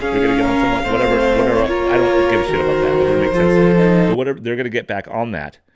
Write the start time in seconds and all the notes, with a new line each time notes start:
0.00 C#4 G#4 F5
0.40 A#4
0.83 A3 C4 C5
1.64 A#3 F4 A#4 C#5
2.46 D#3 F#4
2.53 C5
3.31 F3 F4 A4
3.77 D#4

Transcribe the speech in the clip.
They're going to get on some whatever, whatever. I don't give a shit about that. That doesn't make sense to me. But whatever, they're going to get back on that